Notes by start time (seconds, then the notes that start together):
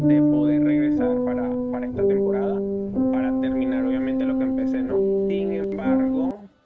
0.00 D4
0.97 B3
1.96 G3
2.95 C4
4.88 G3
5.83 C4